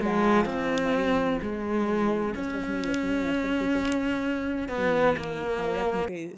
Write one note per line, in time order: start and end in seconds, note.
0.00 0.45 G#3
0.45 1.39 C4
1.41 2.34 G#3
2.34 4.68 C#4
4.68 5.15 B3
5.16 6.09 A#3